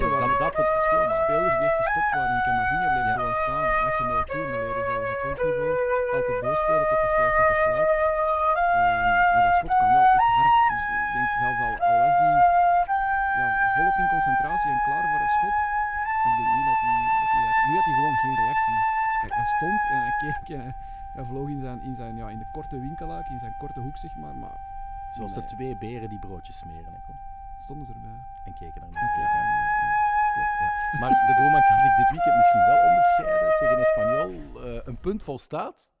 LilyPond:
\new Staff \with { instrumentName = "flute" } { \time 4/4 \tempo 4 = 56 cis''8 dis''8 e''8. gis''16 fis''4 dis''4 | cis''4 b'4 dis''2 | f''4 fis''8 ais''8 gis''4 f''4 | g''4. gis''4. a''4~ |
a''2 gis''4 g''4~ | g''1~ | g''2. gis''4~ | gis''4 g''4 f''4 dis''4 | }